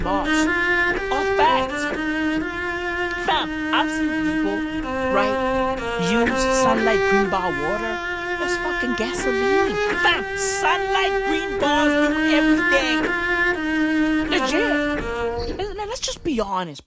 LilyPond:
\new Staff \with { instrumentName = "cello" } { \time 4/4 \tempo 4 = 124 d'8 dis'8 f'4 g'4 c'8 d'8 | dis'4 f'2 dis'4~ | dis'2 c'2 | ais4 c'4 g'4 f'4~ |
f'2. g'4 | gis'8 f'8 g'2. | d'4 dis'4 f'8 dis'8 f'4 | dis'4. d'16 c'16 d'4 ais4 | }